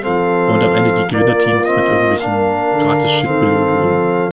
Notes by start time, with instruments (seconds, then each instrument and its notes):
0.00 tuba F3, trombone C4, horn A4, trumpet F5
1.10 trombone A#3, tuba A#3, horn F4, trumpet D5
1.64 trombone C4, trumpet D#5
2.19 trombone D4, horn A#4, trumpet F5
2.71 tuba D3
3.23 tuba D#3, trombone C4, horn A4
3.80 tuba F3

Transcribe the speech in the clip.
Und am Ende die Gewinnerteams mit irgendwelchem Gratis-Shit belohnt wurden.